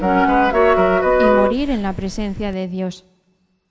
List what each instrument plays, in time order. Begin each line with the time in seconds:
0.00 bassoon F#3, clarinet C#4, oboe A#4, flute F#5
0.26 bassoon G#3, oboe B4
0.51 bassoon A#3, clarinet F#4, oboe C#5, flute E5
0.76 bassoon F#3, oboe A#4
1.01 bassoon B3, oboe B4, flute D#5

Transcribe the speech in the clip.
y morir en la presencia de Dios.